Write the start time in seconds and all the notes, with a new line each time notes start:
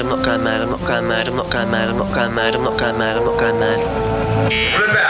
0.00 C4
0.78 F3
1.55 G3
2.34 A3
3.12 A#3
3.89 A3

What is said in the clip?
I'm not going mad, I'm not going mad, I'm not going mad, I'm not going mad, I'm not going mad, I'm not going mad.